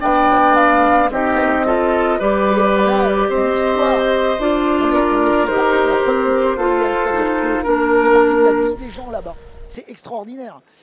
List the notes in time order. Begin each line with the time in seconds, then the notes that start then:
0.00 B3 D4 D5 G5
0.55 F5
1.09 C4 D#4 G4 D#5
1.65 F4 A4
2.19 G3 G4 B4 D5
3.28 C4 C5 D#5
4.38 D4 F4 D5
4.93 A#4
5.46 D#4 G4 C5
6.04 C4
6.55 F4 A4
7.11 D#4
7.63 A#3 D4 A#4